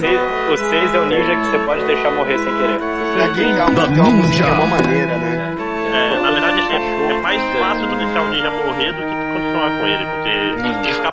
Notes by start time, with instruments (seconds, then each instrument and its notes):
0.00 cello B3, saxophone F#4, trumpet B4, oboe D#5
0.29 cello A3
0.57 cello G#3, saxophone G#4, oboe E5
1.11 cello A3, saxophone E4, trumpet A4, oboe C#5
1.67 saxophone F#4, trumpet B4, oboe D#5
2.23 cello G#3, saxophone E4, oboe E5
2.79 cello A3, trumpet C#5, oboe F#5
3.34 cello B3, saxophone D#4, trumpet B4
3.89 cello E3, saxophone E4, oboe G#5
5.58 cello A3, trumpet C#5, oboe A5
6.12 cello D4, saxophone F4, trumpet D5
6.67 cello A3, trumpet C5
7.22 cello C4, saxophone D#4, oboe G5
7.52 cello A#3
7.79 cello G#3, oboe F5
8.36 cello A#3, saxophone D4, trumpet A#4
8.91 cello D#3, saxophone D#4, oboe G5
10.56 cello A#3, saxophone D4, oboe F5
10.83 trumpet G#4